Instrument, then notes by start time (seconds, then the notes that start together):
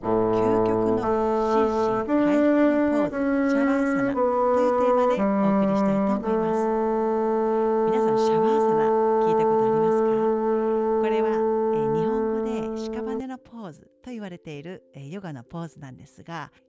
bassoon
0.02 A2
1.01 A3
2.06 D4
3.10 C#4
4.14 B3
5.16 G3
6.21 A3